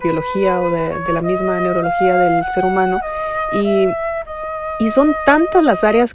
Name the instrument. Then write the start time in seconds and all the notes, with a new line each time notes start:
flute
0.00 B4
0.90 C#5
1.22 D#5
1.82 F5
2.41 F#5
3.01 D#5
3.63 E5
4.25 D#5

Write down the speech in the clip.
biología o de, la misma neurología del ser humano. Y son tantas las áreas